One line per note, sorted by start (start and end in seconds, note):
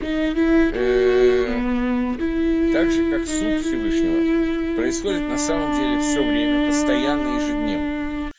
0.01 0.35 D#4
0.35 0.71 E4
0.75 1.46 F#4
1.46 2.18 B3
2.19 3.27 E4
3.27 3.63 D#4
3.63 5.06 E4
5.06 8.31 D4